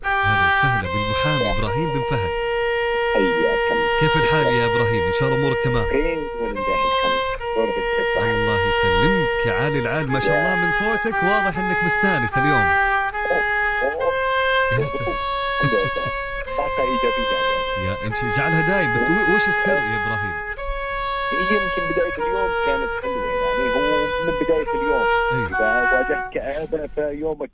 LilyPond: \new Staff \with { instrumentName = "oboe" } { \time 4/4 \tempo 4 = 73 g'4 c''4 ais'2~ | ais'1 | c''4 ais'2.~ | ais'16 gis'4~ gis'16 g'8 gis'4 g'4 |
gis'4 c''4 cis''2 | c''2 gis'2~ | gis'4 cis''2 ais'4 | b'2 ais'4 fis'4 | }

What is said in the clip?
هلا وسهلا بالمحامي إبراهيم بن فهد. حياك كيف الحال يا إبراهيم؟ إن شاء الله أمورك تمام. خير ولله الحمد؟ الله يسلمك. عالي العال. ما شاء الله من صوتك. واضح إنك مستانس اليوم. يا سلام. طاقة إيجابية عن ذلك يا انت جعلها دايم. بس وش السر يا إبراهيم؟ يمكن بداية اليوم كانت حلوة يعني. هو من بداية اليوم. أي. إذا واجهت كآبة فيومك